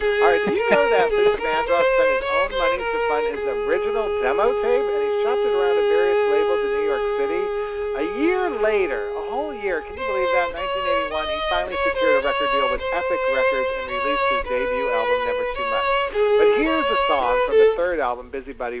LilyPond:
\new Staff \with { instrumentName = "violin" } { \time 4/4 \tempo 4 = 108 gis'4 ais'4 gis'8 ais'8 c''4 | cis''8 c''8 ais'4 gis'2~ | gis'1~ | gis'1~ |
gis'2 c''4 cis''4 | dis''4 cis''8 c''8 cis''4 c''4~ | c''4 cis''4 b'2 | cis''4 gis'4 cis''4 b'8 a'8 | }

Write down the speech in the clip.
All right, did you know that Luther Vandross spent his own monies to fund his original demo tape, and he shopped it around to various labels in New York City? A year later, a whole year, can you believe that? 1981, he finally secured a record deal with Epic Records and released his debut album, Never Too Much. But here's a song from the third album, Busybody,